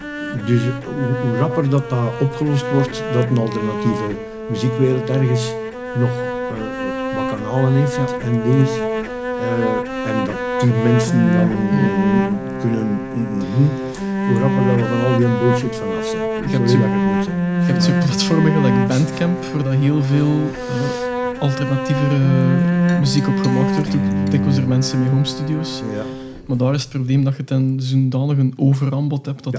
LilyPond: \new Staff \with { instrumentName = "cello" } { \time 4/4 \tempo 4 = 73 d'8 cis'8 b4 ais4 b8 a8 | gis4 a2 b4 | c'4 b4 a4 b4 | c'8 b8 a8 f8 g4 c4~ |
c4 g4 c'8 b8 a4 | g4 f4 g4 c4~ | c4 b4 c'4 f4 | g4 g,4 c2 | }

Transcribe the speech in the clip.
dus hoe, hoe rapper dat, dat opgelost wordt, dat een alternatieve muziekwereld ergens nog eh, eh, wat kanalen heeft Ja. en dingen. eh, en dat die mensen dan kunnen... mhm, hoe rapper dat we van al die bullshit vanaf zijn. Sorry dat ik het moet zeggen. Je hebt zo platformen gelijk Bandcamp, waar dat heel veel eh, alternatievere muziek op gemaakt wordt. Ook dikwijls door mensen met home studios. Ja. Maar daar is het probleem dat je dan zodanig een overaanbod hebt dat Ja.